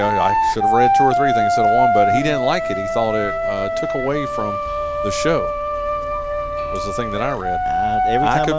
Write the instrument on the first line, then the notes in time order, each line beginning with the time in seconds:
flute
0.00 A5
0.59 G5
1.10 F5
2.19 E5
4.10 D5
7.38 F#5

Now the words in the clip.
I, I should have read two or three things instead of one, but he didn't like it. He thought it uh, took away from the show. Was the thing that I read. I, every I time could